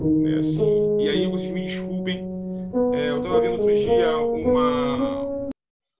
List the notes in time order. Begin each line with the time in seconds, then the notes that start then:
0.00 D#3
0.58 G#3
1.12 F#3
2.73 B3
3.31 A#3
3.57 G#3
3.86 A#3
4.44 B3
4.98 C#4